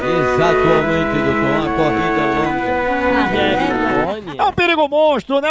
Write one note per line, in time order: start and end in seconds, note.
0.00 0.41 B3
0.00 0.82 F#4
0.00 1.62 B4
0.00 0.80 D#5
0.42 0.82 A3
0.80 1.62 G#3
0.80 2.85 E4
0.80 1.61 E5
1.62 2.44 A3
1.62 2.45 C#5
1.62 4.06 F#5
2.45 3.24 B3
2.45 3.67 B4
2.86 3.27 C#4
3.24 4.05 B2
3.24 4.06 D#4
3.69 4.06 A4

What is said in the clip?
Exatamente, doutor. Uma corrida longa. Ah. É um perigo monstro, né?